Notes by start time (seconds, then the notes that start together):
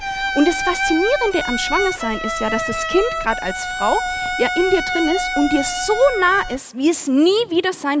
0.00 G5
1.31 F#5
1.99 E5
3.27 F#5